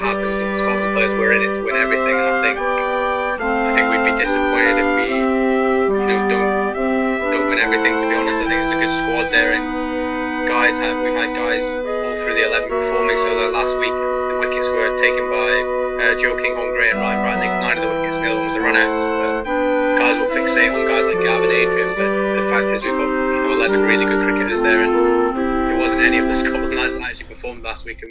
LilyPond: <<
  \new Staff \with { instrumentName = "trumpet" } { \time 4/4 \tempo 4 = 71 d''2 e''8 f''8 g''4 | f''4 g''8 f''8 e''4 d''4 | e''4 fis''8 g''16 a''16 g''4 fis''4~ | fis''2 dis''4 e''4 |
dis''1 | e''4 g''4 fis''4 g''4 | e''4 d''2 c''4 | ais'4 a'4 g'2 | }
  \new Staff \with { instrumentName = "viola" } { \time 4/4 b'2 c''4 d''4 | c''4 g'2.~ | g'4 c''4 b'2~ | b'2. cis''4 |
b'1~ | b'2 c''4 b'4~ | b'8 a'4. b'4 g'4~ | g'4 f'4 e'2 | }
  \new Staff \with { instrumentName = "clarinet" } { \time 4/4 g'1 | c'4 d'4 c'4 b4 | c'8 d'8 e'2 dis'4~ | dis'2 gis'4 fis'4~ |
fis'1 | b4 e'2 d'4 | e'8 g'8 fis'4 g'4 dis'4 | d'4 c'2. | }
  \new Staff \with { instrumentName = "bassoon" } { \time 4/4 g2 c'4 b4 | a4 b4 c'4 g4 | c'8 b8 a4 e4 b4~ | b2. ais4 |
b1 | g8 fis8 e4 a4 b4 | c'4 f4 g4 c'4 | g4 a8 ais8 c'2 | }
>>